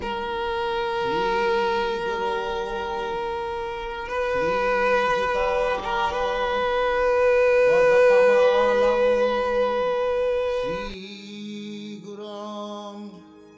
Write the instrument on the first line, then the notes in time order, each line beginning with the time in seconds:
violin
0.01 A#4
4.08 B4
5.83 A#4
6.12 B4